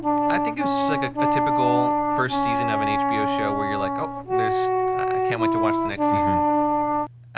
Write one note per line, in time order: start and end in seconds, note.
0.00 0.54 D4
0.54 1.10 C#4
1.12 2.25 D4
2.25 4.23 C#4
4.25 5.34 F#4
5.34 5.91 E4
5.94 7.07 D4